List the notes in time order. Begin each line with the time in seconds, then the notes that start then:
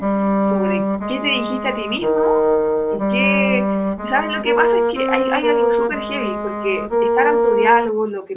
0.00 G3
0.99 G#3
2.01 D#3
2.98 G3
3.97 G#3
4.44 A#3
4.94 C4
5.41 A#3
5.91 G#3
6.89 A#3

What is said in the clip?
sobre qué te dijiste a ti mismo y qué... ¿Sabes? Lo que pasa es que hay, hay algo súper heavy, porque estar autodiálogo, lo que